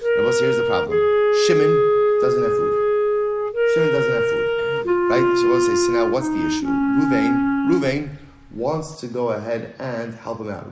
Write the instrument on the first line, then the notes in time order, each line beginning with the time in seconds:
clarinet
0.00 A#4
0.88 G#4
3.53 A#4
4.85 F4
6.16 D#4
6.61 C#4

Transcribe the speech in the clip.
Bose, here's the problem. Shimon doesn't have food. Shimon doesn't have food, right? So we'll say, so now what's the issue? Ruvain, Ruvain wants to go ahead and help him out.